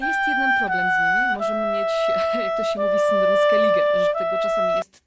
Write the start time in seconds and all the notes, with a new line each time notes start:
0.00 G5
0.68 F#5
1.38 E5
2.76 D5
4.13 E5